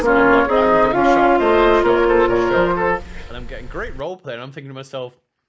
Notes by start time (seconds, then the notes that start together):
0.00 A#3 C#4 F4
0.06 C#5
0.45 C4 D#4 G#4 D#5
0.91 C#4 F4 F5
1.38 A3 C5 D#5
1.82 A#3 A#4 C#5
2.07 A4 C5
2.28 A#2 A#4 C#5
2.50 F3 C5
2.76 A4